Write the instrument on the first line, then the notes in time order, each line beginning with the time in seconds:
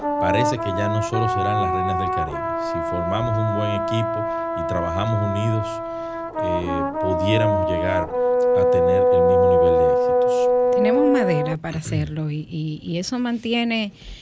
trombone
0.00 D4
0.55 E4
1.12 F#4
2.30 E4
6.33 D#4
6.65 C#4
6.92 D#4
8.09 B3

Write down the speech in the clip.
Parece que ya no solo serán las reinas del Caribe. Si formamos un buen equipo y trabajamos unidos, eh, pudiéramos llegar a tener el mismo nivel de éxitos. Tenemos madera para hacerlo y, y, y eso mantiene